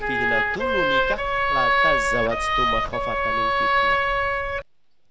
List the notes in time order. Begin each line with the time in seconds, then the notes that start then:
0.00 G#4
0.59 C5
1.17 C#5
2.29 D#5
2.92 C#5